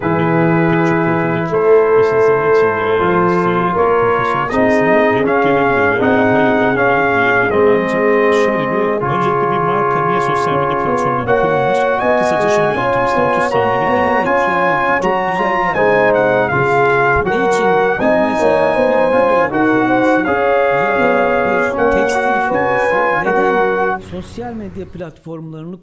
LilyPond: <<
  \new Staff \with { instrumentName = "trumpet" } { \time 4/4 \tempo 4 = 80 b'2 c''2~ | c''4 cis''4 dis''4 f''4 | fis''4 f''4 dis''2 | cis''2. fis''4 |
gis''2 ais''4 gis''4 | ais''4 gis''8 fis''8 f''4 fis''4 | gis''2 fis''4 f''4~ | f''4 fis''4 gis''4 fis''4 | }
  \new Staff \with { instrumentName = "horn" } { \time 4/4 gis'2 a'2~ | a'4 ais'4 gis'2~ | gis'1~ | gis'2. cis''4 |
dis''4 cis''2.~ | cis''4 c''4 gis'4 ais'4 | dis''8 cis''8 c''4 ais'8 c''8 cis''4~ | cis''2 b'4 ais'4 | }
  \new Staff \with { instrumentName = "trombone" } { \time 4/4 e'1 | f'2 dis'4 cis'4 | dis'4 cis'4 c'2 | f'2. fis'4~ |
fis'4 f'4 fis'4 f'4 | fis'8 f'8 dis'4 f'4 fis'4 | dis'4. f'8 fis'4 gis'4~ | gis'4 cis'8 fis'4 f'8 fis'4 | }
  \new Staff \with { instrumentName = "tuba" } { \time 4/4 e2 a2 | f4 ais4 c'4 cis'4 | c'4 cis'4 gis2 | cis2 cis'8 b8 ais4 |
b8 gis8 cis'8 b8 ais8 b8 cis'4 | fis4 gis4 cis4 fis4 | c'8 ais8 b8 cis'8 dis'4 cis'4 | b4 ais4 cis'4 fis4 | }
>>